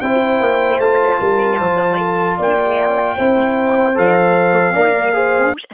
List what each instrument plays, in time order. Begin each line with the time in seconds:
0.00 tuba C4, trombone E4, horn C5, trumpet G5
0.40 tuba A#3
0.79 tuba A3, trombone F4, trumpet A5
1.19 tuba G3, horn A#4
1.58 tuba F3, horn C5
1.97 horn A4
2.37 tuba A#3, horn D5, trumpet G5
3.15 tuba C4, trombone E4, horn C5
3.95 tuba F3, trombone A4, trumpet F5
4.73 tuba A#3, trombone A#4, horn D5
5.13 trombone G#4, horn C5